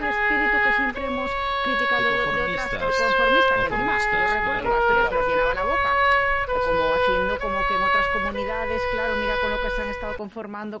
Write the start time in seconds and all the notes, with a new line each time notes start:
0.00 G#4
0.94 C#5
2.79 C5
3.70 G#4
4.63 A#4
5.10 B4
5.55 C#5
6.47 B4
7.39 C#5
8.33 B4